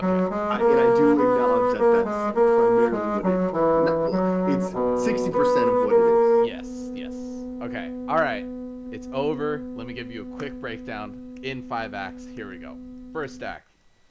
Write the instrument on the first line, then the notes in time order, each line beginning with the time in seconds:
bassoon
0.01 F#3
0.29 G#3
0.58 A#3
1.16 B3
1.78 A#3
2.03 G#3
2.34 A#3
2.91 G#3
3.23 F#3
3.52 E3
4.10 F#3
4.72 B2
5.31 B3
5.89 A#3
6.47 B3